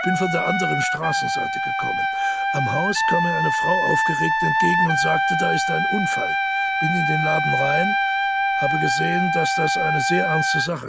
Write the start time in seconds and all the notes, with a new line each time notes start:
0.00 F#5
1.02 G5
2.94 A5
4.88 G5